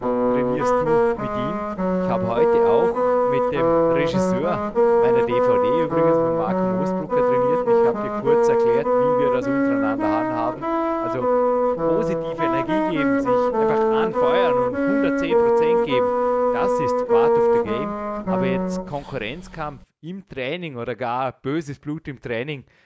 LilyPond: \new Staff \with { instrumentName = "bassoon" } { \time 4/4 \tempo 4 = 102 b,4 b8 ais8 gis4 fis4 | ais4 b4 e4 fis8 gis8 | ais4 b4 e4 fis4 | b4 ais8 gis8 ais4 b4 |
cis'4 dis'4 e'4 b4 | e4 e'8 dis'8 cis'8 b8 a4 | b4 cis'4 ais4 b4~ | b4 ais4 gis4 fis4 | }